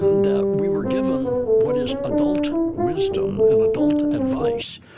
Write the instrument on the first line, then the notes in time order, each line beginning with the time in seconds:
tuba
0.00 G3
0.84 C4
1.24 B3
1.45 A3
1.66 B3
1.88 C#4
2.10 D4
2.51 E4
2.77 F4
2.94 G4
3.11 G3
3.37 A3
3.76 D4
4.17 C4
4.39 A#3